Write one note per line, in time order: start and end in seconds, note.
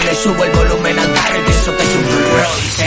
0.00 0.82 A3
0.00 1.61 A4
0.00 0.82 C#5
0.00 0.82 E5
0.82 1.18 D4
0.82 1.23 D5
0.82 1.22 F#5
1.18 1.59 A3
1.18 2.05 C#5
1.18 1.63 E5
1.61 2.04 A#3
1.61 2.42 F#4
1.61 2.03 F#5
2.03 2.42 B3
2.03 2.42 B4
2.03 2.42 D5